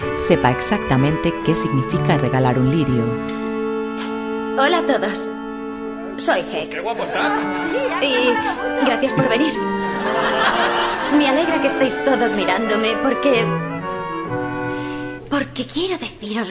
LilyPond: <<
  \new Staff \with { instrumentName = "trumpet" } { \time 4/4 \tempo 4 = 126 d''2. cis''4 | d''4 e''2.~ | e''1~ | e''2. fis''4~ |
fis''8 g''8 a''4 g''4 a''4 | ais''4 a''4 ais''4 a''4 | g''4 fis''4 e''4 d''4 | cis''8 d''16 e''16 cis''4 b'2 | }
  \new Staff \with { instrumentName = "violin" } { \time 4/4 a'4 b'2 a'4~ | a'1~ | a'1~ | a'1~ |
a'2 d''4 c''4 | ais'4 c''4 d''4 c''4 | ais'8 a'4. b'8 cis''4 b'8~ | b'4 ais'4 fis'2 | }
  \new Staff \with { instrumentName = "clarinet" } { \time 4/4 fis'2 e'2 | fis'4 cis'2.~ | cis'1~ | cis'2. d'4~ |
d'4 e'4 d'4 fis'4 | g'2 f'4 dis'4 | e'4 d'4. cis'8 d'8 fis'8 | g'8 cis'8 fis'8 e'8 d'2 | }
  \new Staff \with { instrumentName = "double bass" } { \time 4/4 d'8 cis'8 b8 a8 gis4 a4 | d4 a2.~ | a1~ | a2. d'4~ |
d'4 cis'4 b4 a4 | g4 a4 ais4 c'4 | cis'4 d'4 gis8 ais8 b4 | e4 fis4 b,2 | }
>>